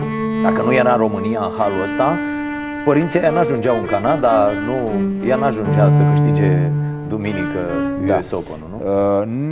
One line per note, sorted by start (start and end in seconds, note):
0.00 1.62 A3
1.63 3.23 D4
3.23 3.63 A#3
3.63 3.84 F4
3.86 4.03 E4
4.03 4.23 D4
4.26 4.46 C#4
4.46 4.86 D4
4.88 5.26 G3
5.26 5.65 A3
5.65 7.27 D3
7.30 7.67 D4
7.67 8.07 C#4